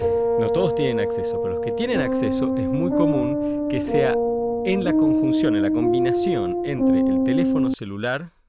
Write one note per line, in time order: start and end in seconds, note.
0.00 1.89 A#3
1.92 2.89 C4
2.89 3.86 D4
3.88 4.84 A#3
4.84 5.81 D#4
5.81 6.77 F4
6.77 7.74 C4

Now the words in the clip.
No todos tienen acceso, pero los que tienen acceso es muy común que sea en la conjunción, en la combinación entre el teléfono celular